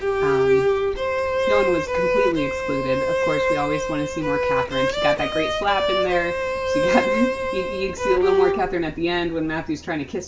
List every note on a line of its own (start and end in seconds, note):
0.00 0.94 G4
0.96 1.87 C5
1.87 2.34 B4
2.35 4.21 C5
4.21 4.68 B4
4.70 4.93 C5
4.93 5.16 D5
5.18 5.65 D#5
5.67 6.08 D5
6.08 7.96 C5
7.96 8.20 B4
8.20 8.67 G4